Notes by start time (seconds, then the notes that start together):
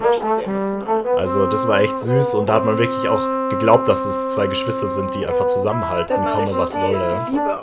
0.00 A#3
0.22 A3
0.46 G3
0.85 A3
1.03 B3
1.23 C4
2.06 B3
2.49 C4
5.26 B3
5.69 E4
6.09 D4
6.49 C4
6.72 D4
6.92 E4
7.35 D4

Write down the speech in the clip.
war schon sehr emotional. Also das war echt süß und da hat man wirklich auch geglaubt, dass es zwei Geschwister sind, die einfach zusammenhalten, komme was die, wolle. die Liebe